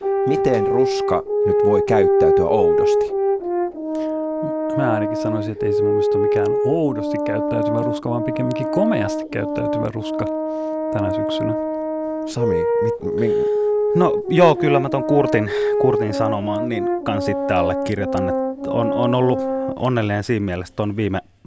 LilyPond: \new Staff \with { instrumentName = "horn" } { \time 4/4 \tempo 4 = 97 g'2 gis'4 g'4 | gis'4 g'8 f'8 dis'2~ | dis'4 gis'2 d'4~ | d'4 dis'2 d'4 |
dis'1 | ais'4 gis'2 fis'8 f'8 | dis'4 gis'4 cis'8 dis'8 f'8 cis'8~ | cis'4 c'4 cis'4 c'4 | }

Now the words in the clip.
miten ruska nyt voi käyttäytyä oudosti? Mä ainakin sanoisin, että ei se mun mielestä ole mikään oudosti käyttäytyvä ruska, vaan pikemminkin komeasti käyttäytyvä ruska tänä syksynä. Sami, mit, mit... No joo, kyllä mä ton Kurtin, Kurtin sanomaan, niin kans sitten allekirjoitan, että on, on ollut onnellinen siinä mielessä, että on viime